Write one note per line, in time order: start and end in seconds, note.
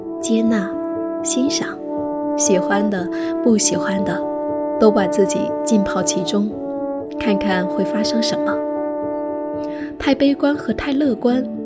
0.00 1.76 E4
1.76 2.94 D4
2.95 3.52 E4
3.52 6.46 D4
6.49 7.05 C#4
7.05 9.99 D4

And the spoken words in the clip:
接纳、欣赏。喜欢的，不喜欢的，都把自己浸泡其中，看看会发生什么。太悲观和太乐观，